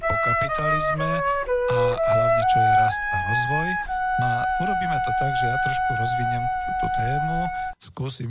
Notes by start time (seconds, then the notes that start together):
0.01 E5
0.48 D#5
0.97 C#5
1.46 B4
1.96 E5
2.41 F#5
2.89 G#5
3.86 F#5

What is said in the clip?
po kapitalizme a hlavne čo je rast a rozvoj. No a urobíme to tak, že ja trošku rozviniem túto tému, skúsim